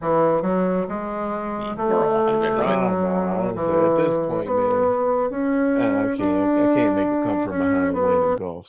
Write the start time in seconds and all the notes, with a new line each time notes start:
0.01 E3
0.42 F#3
0.88 G#3
1.76 A3
2.65 F#3
3.55 E3
4.45 B3
5.29 C#4
6.17 D4
7.49 C#4
7.93 B3